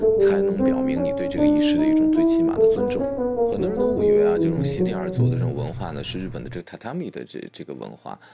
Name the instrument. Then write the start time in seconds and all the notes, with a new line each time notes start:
tuba
0.00 A3
0.17 G3
0.59 C4
0.95 C#4
1.37 D4
1.77 D#4
2.14 E4
2.56 A3
2.76 B3
2.98 C#4
3.17 B3
3.36 A#3
3.57 F#3
3.76 B3
3.97 G#3
4.36 E3
4.56 C#3
4.78 F#3
5.16 B2